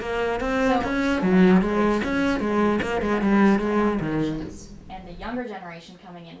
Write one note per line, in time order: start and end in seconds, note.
0.00 0.40 A#3
0.40 0.80 C4
0.83 1.22 C#4
1.22 1.61 F#3
1.61 2.01 G#3
2.04 2.40 C#4
2.40 2.80 G#3
2.81 3.01 A#3
3.01 3.21 G#3
3.21 3.59 G3
3.59 3.99 G#3
4.00 4.40 D#3